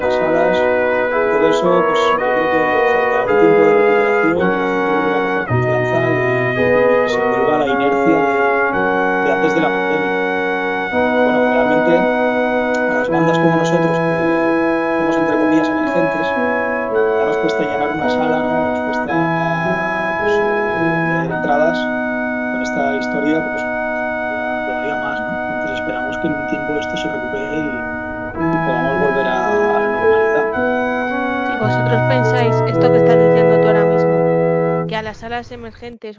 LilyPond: <<
  \new Staff \with { instrumentName = "trumpet" } { \time 4/4 \tempo 4 = 55 b'4. cis''8 dis''4 f''4 | fis''4 dis''2 f''4 | fis''1 | gis''2.~ gis''8 fis''8~ |
fis''4. gis''2 fis''8~ | fis''1~ | fis''2 gis''2 | fis''4.~ fis''16 e''2~ e''16 | }
  \new Staff \with { instrumentName = "horn" } { \time 4/4 fis'4 gis'8 ais'8 b'2 | ais'4 fis'4 b'8 ais'8 gis'4 | ais'2 b'2~ | b'2~ b'8 cis''4.~ |
cis''8 b'2.~ b'8~ | b'1~ | b'1~ | b'4. a'8 gis'2 | }
  \new Staff \with { instrumentName = "trombone" } { \time 4/4 dis'4 e'4 fis'4 gis'4 | cis'4 dis'8 e'8 gis'8 fis'8 cis'4~ | cis'2 dis'2 | e'1~ |
e'8 dis'4 e'2 dis'8~ | dis'1~ | dis'2 e'2~ | e'8 cis'8 dis'4 b2 | }
  \new Staff \with { instrumentName = "tuba" } { \time 4/4 b2~ b8 ais8 gis4 | fis4 b,4 b4 cis'4 | fis2 b2 | e4 e'4 dis'8 cis'8 b8 a8~ |
a8 b4 e8 fis8 gis8 e8 b8~ | b1~ | b2 e8 fis8 gis8 a8 | b4 b,4 e2 | }
>>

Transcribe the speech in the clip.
las salas. Y todo eso, pues yo creo que faltará un tiempo de recuperación, que la gente vuelva a coger confianza y, y se vuelva a la inercia de, de antes de la pandemia. Bueno, realmente a las bandas como nosotros, que somos entre comillas emergentes, ya nos cuesta llenar una sala, ¿no? Nos cuesta pues, eh, vender entradas. Con esta historia, pues, pues todavía, todavía, más, ¿no? Entonces esperamos que en un tiempo esto se recupere y, podamos volver a, a, la normalidad. ¿Y vosotros pensáis esto que estás diciendo tú ahora mismo? Que a las salas emergentes